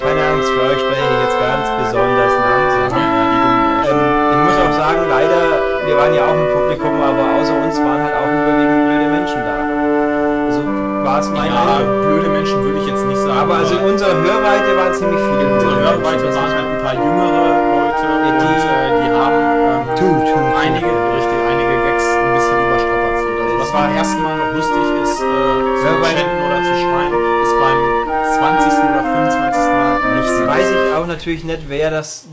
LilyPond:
<<
  \new Staff \with { instrumentName = "flute" } { \time 4/4 \tempo 4 = 62 e''4 fis''4 g''4 a''4 | fis''4 e''4 d''4 e''4 | fis''2. d''4~ | d''2~ d''8 dis''4 d''8~ |
d''8 dis''4 f''4 g''4 f''8~ | f''8 g''4 f''2~ f''8 | ais''2. a''4 | ais''4 g''4 f''4 dis''4 | }
  \new Staff \with { instrumentName = "oboe" } { \time 4/4 c''2 d''4 e''4 | d''4 b'2 a'4~ | a'2. b'4~ | b'2~ b'8 c''4 b'8~ |
b'8 c''4 ais'2~ ais'8~ | ais'4 c''8 d''2~ d''8~ | d''4 ais'4 dis''8 cis''8 c''4 | d''4 ais'4 c''8 d''4 c''8 | }
  \new Staff \with { instrumentName = "clarinet" } { \time 4/4 g'4 a'4 g'8 fis'8 e'4 | a'4 g'4 fis'4 e'4 | d'1 | g'1~ |
g'4. f'4 dis'4 d'8~ | d'8 dis'4 f'2~ f'8~ | f'8 dis'4 f'8 g'4 f'4~ | f'4 dis'4. d'8 dis'16 f'16 g'8 | }
  \new Staff \with { instrumentName = "bassoon" } { \time 4/4 c'4 b8 a8 b4 cis'4 | d'4 e'4 b4 cis'4 | d'2 d4 g4~ | g2~ g8 c'4 g8~ |
g8 c'4 d'4 dis'4 ais8~ | ais8 dis4 ais2~ ais8~ | ais8 g8 dis'8 d'8 c'4 f4 | ais4 dis'8 d'8 c'8 b8 c'4 | }
>>